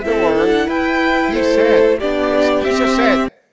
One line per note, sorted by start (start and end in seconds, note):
0.00 0.36 C4
0.00 2.00 E4
0.00 0.67 A4
0.00 0.33 E5
0.36 0.67 D4
0.36 0.69 F#5
0.67 1.32 E4
0.67 1.32 B4
0.67 1.34 G5
1.32 2.01 A3
1.32 1.98 A4
1.32 1.99 C5
1.98 2.66 B3
1.98 2.66 D4
1.98 3.28 G4
1.98 2.62 D5
2.62 3.28 C4
2.62 3.28 E5
2.68 3.28 C4